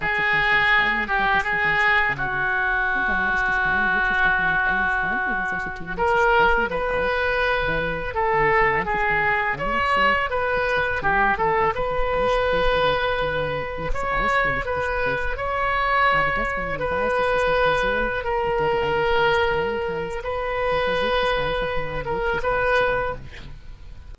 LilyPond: \new Staff \with { instrumentName = "oboe" } { \time 4/4 \tempo 4 = 83 gis'4. g'8 gis'4 fis'4~ | fis'1~ | fis'16 ais'4 b'2 a'8.~ | a'16 gis'4 cis''4 b'4 g'8 a'16~ |
a'16 b'2. cis''8.~ | cis''16 b'4 cis''2 b'8.~ | b'4~ b'16 ais'2~ ais'8. | b'2~ b'8 ais'8 b'4 | }